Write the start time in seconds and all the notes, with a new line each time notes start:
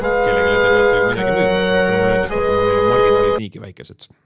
0.00 G#3 G#4 B4 F5
1.14 F#3 A#4 C#5 F#5
2.27 G#3 G#4 B4 D#5